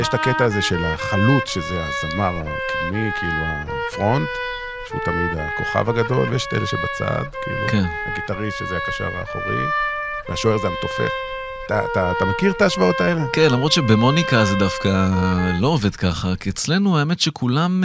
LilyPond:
\new Staff \with { instrumentName = "oboe" } { \time 4/4 \tempo 4 = 123 dis'4 gis'8 ais'8 c''4 cis''4~ | cis''4 c''4 gis'4. ais'8 | b'2 a'4 gis'4 | ais'8 c''8 cis''2 c''4 |
gis'4 cis''2 d''4~ | d''4 c''2. | ais'2 c''4 ais'4 | c''2. ais'8 gis'8 | }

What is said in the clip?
יש את הקטע הזה של החלוץ, שזה הזמר הקדמי, כאילו הפרונט, שהוא תמיד הכוכב הגדול, ויש את אלה שבצד, כאילו, כן. הגיטריסט, שזה הקשר האחורי, והשוער זה המתופף. אתה, אתה, אתה מכיר את ההשוואות האלה? כן, למרות שבמוניקה זה דווקא לא עובד ככה, כי אצלנו האמת שכולם...